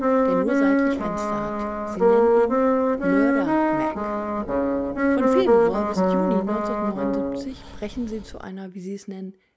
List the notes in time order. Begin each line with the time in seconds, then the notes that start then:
0.00 C4
0.45 C#4
0.99 G#3
1.99 A#3
2.48 C4
2.98 C#4
3.45 D#4
3.95 G#3
4.47 C#3
4.94 C#4
5.19 C4
5.45 A#3
5.72 G#3
5.95 F#3
6.45 G#3
6.94 C#3